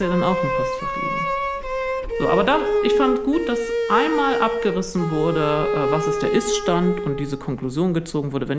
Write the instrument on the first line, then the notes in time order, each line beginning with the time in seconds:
viola
0.00 C5
0.78 C#5
1.62 C5
2.09 A#4
2.49 G#4
3.32 A#4
4.97 G#4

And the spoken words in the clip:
du ja dann auch im Postfach liegen. So, aber da, ich fand gut, dass einmal abgerissen wurde, äh, was ist der Ist-Stand und diese Konklusion gezogen wurde, wenn